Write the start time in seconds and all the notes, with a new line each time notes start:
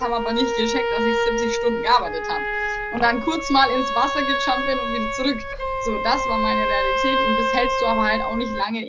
0.00 A#4
2.02 G#4
3.01 C#5
5.58 C5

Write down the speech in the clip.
haben aber nicht gecheckt, dass ich 70 Stunden gearbeitet habe. Und dann kurz mal ins Wasser gejumpt bin und wieder zurück. So, das war meine Realität und das hältst du aber halt auch nicht lange